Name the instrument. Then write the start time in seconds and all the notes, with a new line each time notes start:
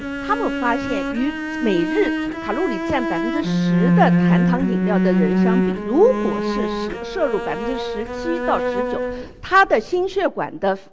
cello
0.00 C#4
1.15 D#4
2.32 E4
3.44 F3
4.61 F#3
5.74 G#3
6.92 A#3
8.06 B3